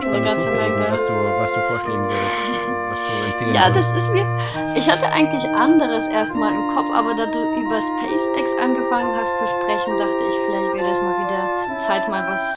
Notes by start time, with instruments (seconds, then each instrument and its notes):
0.00 tuba C4, trombone G4, horn C5, trumpet E5
0.49 tuba A#3
0.90 tuba A3, trombone F4, trumpet F5
1.81 tuba A#3, horn A#4, trumpet D5
3.62 tuba A#2
4.51 tuba D#3, trombone D#4, trumpet G5
5.40 tuba D#4
6.28 tuba D4, trombone F4, trumpet A#5
7.19 trombone D#4, tuba D#4
7.64 trombone F4
8.06 tuba E4, trombone G4, horn C5
8.98 trombone F4, tuba F4, trumpet A5
9.85 tuba E4, trombone G4, trumpet A#5
10.77 tuba F4, trombone F4, trumpet A5
11.21 horn D5
11.67 tuba C#4, trombone E4, horn E5
12.12 trumpet G5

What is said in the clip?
spannendes Buch gelesen, was du, was du vorschlägen würdest, was du empfehlen ja, würdest? Ja, das ist mir. Ich hatte eigentlich anderes erstmal im Kopf, aber da du über SpaceX angefangen hast zu sprechen, dachte ich, vielleicht wäre es mal wieder Zeit, mal was